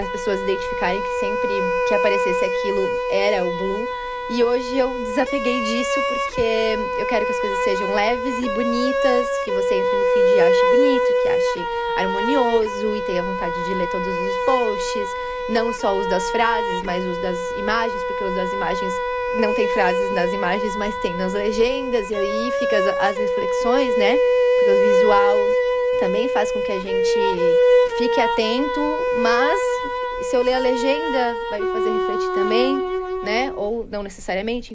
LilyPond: \new Staff \with { instrumentName = "violin" } { \time 4/4 \tempo 4 = 57 b'1~ | b'4 cis''4 b'2 | cis''4 b'2 ais'4 | b'2. ais'4 |
b'1~ | b'4 cis''4 b'2~ | b'4. ais'8 b'8 ais'8 b'4~ | b'4 ais'4 fis'2 | }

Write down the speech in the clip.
as pessoas identificarem que sempre que aparecesse aquilo era o blue. E hoje eu desapeguei disso porque eu quero que as coisas sejam leves e bonitas, que você entre no feed e ache bonito, que ache harmonioso e tenha vontade de ler todos os posts, não só os das frases, mas os das imagens, porque os das imagens não tem frases nas imagens, mas tem nas legendas, e aí fica as, as reflexões, né? Porque o visual também faz com que a gente fique atento, mas se eu ler a legenda, vai me fazer refletir também, né? Ou não necessariamente,